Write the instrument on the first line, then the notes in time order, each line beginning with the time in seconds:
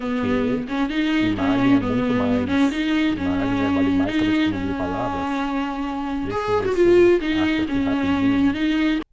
viola
0.00 B3
0.68 C#4
0.89 D#4
1.37 C#4
1.81 B3
2.47 C#4
2.71 D#4
3.17 C#4
4.07 D#4
4.52 C#4
6.30 G#4
6.65 F#4
6.75 F4
7.21 D#4
7.68 C#4
8.54 D#4